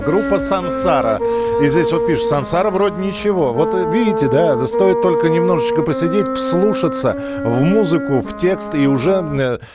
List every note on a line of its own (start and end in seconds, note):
0.00 0.57 C#4
0.60 1.18 C4
1.18 2.36 A#3
2.36 3.53 G#3
3.53 4.70 A3
4.70 5.88 A#3
5.88 7.05 C4
7.06 8.23 C#4
8.23 9.40 G#3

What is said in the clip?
Группа «Сансара». И здесь вот пишет, «Сансара» вроде ничего. Вот э, видите, да, стоит только немножечко посидеть, вслушаться в музыку, в текст, и уже э,